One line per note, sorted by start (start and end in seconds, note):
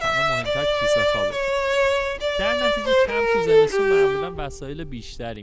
0.00 0.43 E5
0.44 1.31 D5
1.31 2.18 C#5
2.20 2.85 D5
2.85 3.07 C5
3.07 3.47 A#4
3.47 3.68 A4
3.71 4.36 G4